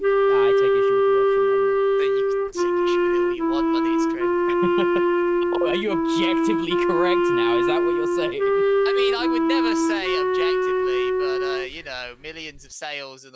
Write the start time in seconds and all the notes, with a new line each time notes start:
0.00 G4
2.54 F4
3.36 E4
4.17 F4
5.86 E4
6.67 F4
8.36 G4
9.18 E4
10.00 F#4